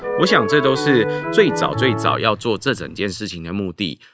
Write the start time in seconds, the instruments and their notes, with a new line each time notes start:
0.00 tuba G#3, trombone B3, horn B4, trumpet D5
0.25 tuba A3, trombone C#4, trumpet C#5
0.46 trombone E4, horn A4
0.74 tuba D3, trombone F#4, trumpet B4
0.99 trombone B3
1.21 tuba E3, trombone E4, horn G#4
1.48 trombone D4
1.71 tuba A2, trombone C#4, horn E4, trumpet A4